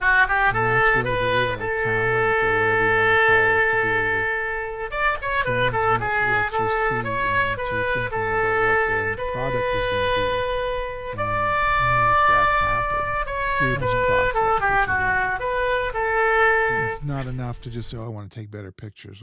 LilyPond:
\new Staff \with { instrumentName = "oboe" } { \time 4/4 \tempo 4 = 113 fis'8 g'8 a'4 b'4 a'4~ | a'1~ | a'4~ a'16 d''8 cis''8 b'8 a'8 gis'8.~ | gis'16 a'4 cis''4 b'4 a'8.~ |
a'4~ a'16 b'2~ b'8.~ | b'4 d''2.~ | d''4 cis''4 b'4 a'8 g'8 | fis'4 b'4 a'2 | }